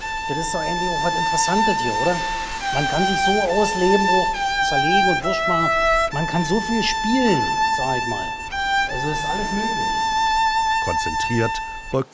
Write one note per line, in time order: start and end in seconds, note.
0.00 2.60 A5
2.60 3.47 G5
3.48 4.34 A5
4.34 5.21 G5
5.23 6.10 E5
6.10 8.49 A5
8.51 8.89 G5
8.89 11.93 A5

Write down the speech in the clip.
das ist doch eigentlich auch was Interessantes hier, oder? Man kann sich so ausleben, auch zerlegen und Wurst machen. Man kann so viel spielen, sag ich mal. Also ist alles möglich. Konzentriert beugt